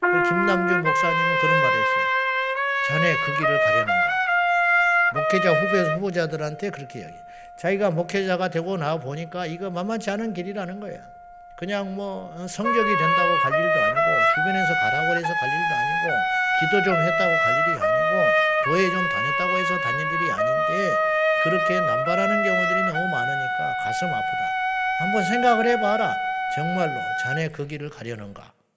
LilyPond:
\new Staff \with { instrumentName = "trumpet" } { \time 4/4 \tempo 4 = 70 f'4 c''2 cis''4 | dis''8 f''16 fis''16 f''4 dis''4 f''4~ | f''1~ | f''2~ f''8. cis''4 dis''16~ |
dis''16 e''8 fis''4 gis''4 fis''4 e''16~ | e''8. dis''4 cis''2 dis''16~ | dis''4.~ dis''16 e''4 fis''4~ fis''16~ | fis''1 | }